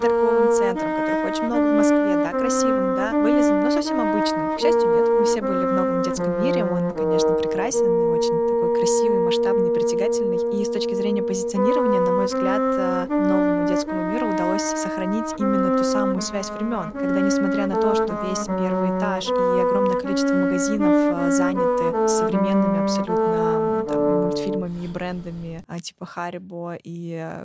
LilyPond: \new Staff \with { instrumentName = "bassoon" } { \time 4/4 \tempo 4 = 78 ais4 dis'4 d'4 c'4 | d'4 dis'4 ais4 c'4 | f4 dis4 ais2~ | ais2. b4 |
c'4 d'4 dis'2 | c'4 gis4 cis'4 a8 gis8 | fis4 b4 cis'4 d'8 cis'8 | b8 a8 g4 a4 d4 | }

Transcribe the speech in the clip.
торговым центром, которых очень много в Москве, да, красивым, да, вылезанным, но совсем обычным. К счастью, нет. Мы все были в новом детском мире. Он, конечно, прекрасен и очень такой красивый, масштабный, притягательный. И с точки зрения позиционирования, на мой взгляд, э, новому детскому миру удалось сохранить именно ту самую связь времен, когда, несмотря на то, что весь первый этаж и огромное количество магазинов а, заняты современными абсолютно там и мультфильмами, и брендами а, типа Харибо и э,